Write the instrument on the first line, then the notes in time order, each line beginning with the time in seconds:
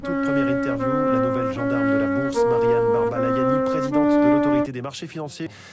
bassoon
0.02 C#4
0.78 C4
1.55 C#4
2.34 A#3
3.14 C4
3.90 D4